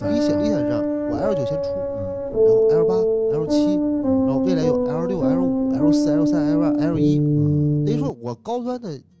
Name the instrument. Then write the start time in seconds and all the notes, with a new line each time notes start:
tuba
0.01 D4
1.16 C#4
2.33 A3
3.47 D4
4.02 C4
4.62 B3
5.20 C4
5.77 D4
6.94 D3